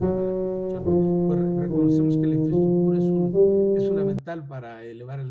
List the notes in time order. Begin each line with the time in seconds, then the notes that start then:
0.00 F#3
0.86 F3
1.69 D#3
2.51 F3
3.33 G3